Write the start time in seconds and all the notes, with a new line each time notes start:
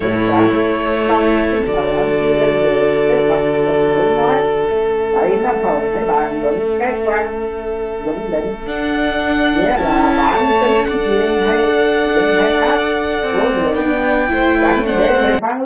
0.00 A2 A3 E4 C#5
0.51 A3
1.07 E4 A4
1.65 D3 F#4 D5
4.67 A3 C#4 E5
8.66 D4 F#5
9.76 C#4 E4 A5
10.31 A3 A4 C#5
10.84 D4 D5 F#5
13.22 C4
13.74 B3 D4 G5
14.28 A3 E4 C5
14.58 B4
14.86 D4 C5 F#5
15.15 C4